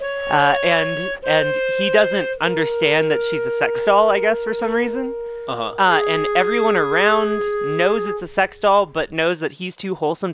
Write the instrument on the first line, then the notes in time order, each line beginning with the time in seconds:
clarinet
0.00 C#5
1.22 C5
2.36 A#4
5.88 G#4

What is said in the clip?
Uh, and and he doesn't understand that she's a sex doll, I guess, for some reason. Uh-huh. Uh, and everyone around knows it's a sex doll, but knows that he's too wholesome